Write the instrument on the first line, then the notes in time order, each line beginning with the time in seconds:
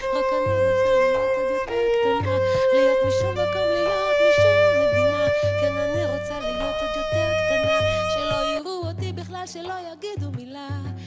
violin
0.00 C5
1.68 A#4
2.25 C5
3.35 D5
6.40 D#5